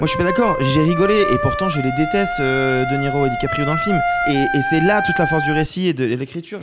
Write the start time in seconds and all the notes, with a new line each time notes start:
0.04 C5
0.87 D5
1.73 F5
3.45 E5
3.89 F5
4.33 G5